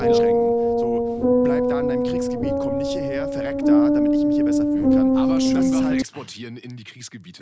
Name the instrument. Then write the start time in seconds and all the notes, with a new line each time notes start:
tuba
0.00 A#3
1.21 B3
2.41 C#4
3.62 D4
4.83 C4